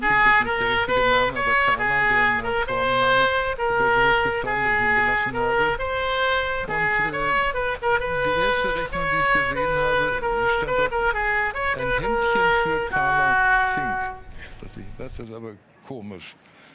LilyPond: \new Staff \with { instrumentName = "oboe" } { \time 4/4 \tempo 4 = 135 gis'4 ais'4 b'4 cis''4 | gis'4. ais'8 c''2 | ais'2 gis'2 | ais'4 c''2 gis'4 |
cis''4 b'8 ais'8 b'2 | cis''4. b'4. ais'4 | b'8 ais'8 gis'4 cis''8 b'8 ais'4~ | ais'4 fis'2. | }